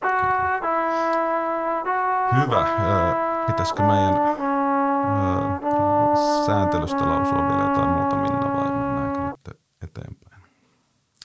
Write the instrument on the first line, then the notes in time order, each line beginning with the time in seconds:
trombone
0.02 F#4
0.62 E4
1.85 F#4
2.50 E4
3.76 D4
4.37 C#4
5.61 D4
6.86 C#4